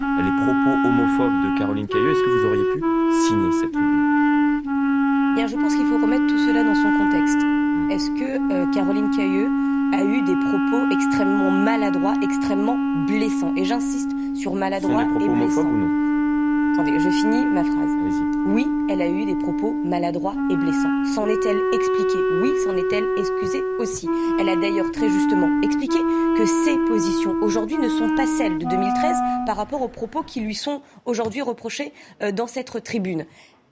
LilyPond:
\new Staff \with { instrumentName = "clarinet" } { \time 4/4 \tempo 4 = 65 cis'2 fis'4 e'4 | d'4 cis'4 d'2~ | d'4 cis'2.~ | cis'1 |
d'1~ | d'2 cis'4 fis'4~ | fis'2 e'4 d'4 | e'2 dis'4 b4 | }